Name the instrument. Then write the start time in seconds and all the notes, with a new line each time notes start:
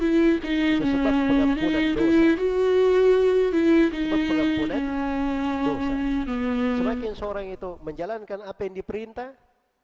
viola
0.00 E4
0.43 D#4
0.80 C#4
1.56 D#4
1.98 E4
2.37 F#4
3.52 E4
3.91 D#4
4.71 C#4
6.27 B3